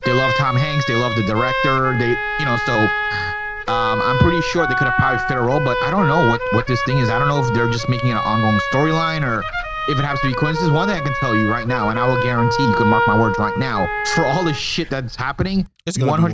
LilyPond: \new Staff \with { instrumentName = "oboe" } { \time 4/4 \tempo 4 = 131 c''4 cis''2 c''4 | gis'1 | b'2 fis'2 | b'4 ais'4 b'8 cis''8 b'4 |
ais'4 cis''2.~ | cis''8 dis''16 f''16 dis''4 cis''8 b'8 ais'4 | cis''4. b'16 ais'16 b'4 ais'4~ | ais'2 gis'2 | }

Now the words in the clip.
They love Tom Hanks. They love the director. They, you know, so um, I'm pretty sure they could have probably fit a role, but I don't know what what this thing is. I don't know if they're just making it an ongoing storyline or if it happens to be coincidence. One thing I can tell you right now, and I will guarantee you can mark my words right now, for all the shit that's happening, It's going to be 100